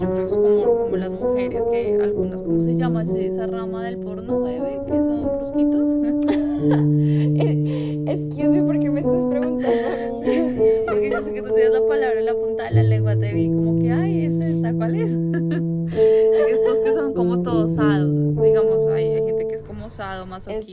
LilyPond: \new Staff \with { instrumentName = "tuba" } { \time 4/4 \tempo 4 = 98 fis8 gis8 ais8 fis8 b8 ais8 gis8 fis8 | e4 fis2 b8 cis'8 | d'8 cis'8 d'4.~ d'16 d4~ d16~ | d4.~ d16 d'4 b4 ais16~ |
ais8. b8 a8 gis4 a4~ a16~ | a8. a,4 e2~ e16~ | e2 a2 | f8 e8 d4 a2 | }